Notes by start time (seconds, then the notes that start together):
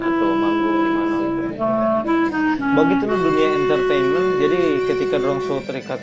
0.00 E4
1.56 A3
2.04 E4
2.30 D#4
2.57 C#4
3.05 F#4